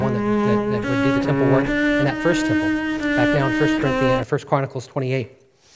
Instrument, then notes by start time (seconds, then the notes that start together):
cello
0.00 G#3
0.83 C#4
1.24 C#3
1.66 D4
2.07 D#4
2.99 D4
3.40 D#4
3.82 C4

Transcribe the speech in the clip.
one that, that, that would do the temple work in that first temple. Back now in 1 Corinthians or 1 Chronicles 28.